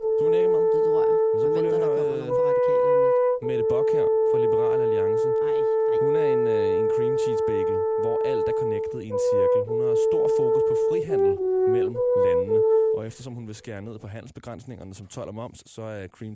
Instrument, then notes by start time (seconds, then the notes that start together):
horn
0.00 A4
2.26 B4
3.41 A4
9.10 B4
9.67 A4
11.07 G4
11.35 F#4
11.94 B4
12.47 A4